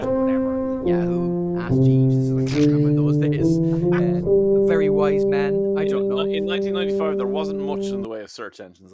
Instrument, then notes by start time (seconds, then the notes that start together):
tuba
0.02 C4
0.84 F3
1.69 C3
2.52 D3
3.39 E3
3.80 F3
4.25 G3